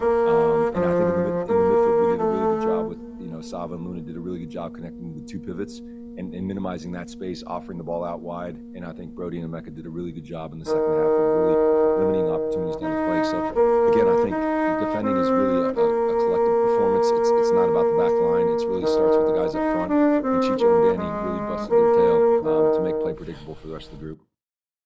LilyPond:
\new Staff \with { instrumentName = "bassoon" } { \time 4/4 \tempo 4 = 83 ais4 f4 ais4 a4 | ais1~ | ais1~ | ais2~ ais8. dis4~ dis16~ |
dis4.~ dis16 dis'4 ais4 dis'16~ | dis'8. c'4 ais2~ ais16~ | ais2 dis4 dis'8 d'8 | c'8 ais8 gis4 ais4 dis4 | }